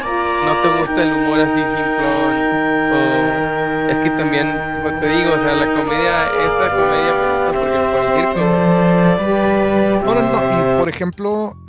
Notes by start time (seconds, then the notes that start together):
0.00 A#3 F4 D5 A#5
0.84 D#4 A#4 G5
2.51 D#3
5.02 D#4 A#4 D#5
5.86 A#3 D5 F5
6.27 G#4
6.69 B3 G4
7.52 C4 C5 E5
8.34 F3 A4 D5
9.16 G3 G4 B4
10.01 C3 C5 E5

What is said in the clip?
no te gusta el humor así simplón o... Es que también, te digo, o sea, la comedia, esa comedia me gusta porque por el circo, güey. No, no, no. Y por ejemplo,